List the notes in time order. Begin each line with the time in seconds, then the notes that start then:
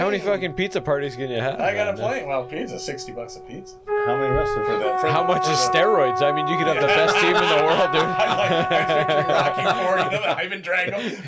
0.00 F#4
3.87 G#4
4.83 F#4
6.75 G#4
7.75 F#4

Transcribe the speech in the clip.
How many fucking pizza parties can you have? I got a man? plane. Well, pizza sixty bucks a pizza How many wrestlers? for that. For How the, much for is the- steroids? I mean, you could have the best team in the world, dude. I like I was picturing Rocky Four, you know, the Ivan Drago.